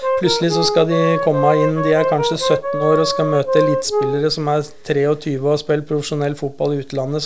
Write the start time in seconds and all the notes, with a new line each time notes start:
0.00 C5
0.22 A#4
0.45 G#4
0.86 C#5
1.30 C5
1.72 C#5
1.93 C5
2.14 A#4
2.39 C5
2.59 C#5
3.44 C5
3.85 G#4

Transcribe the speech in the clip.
Plutselig så skal de komme inn, de er kanskje 17 år og skal møte elitespillere som er 23 og har spilt profesjonell fotball i utlandet.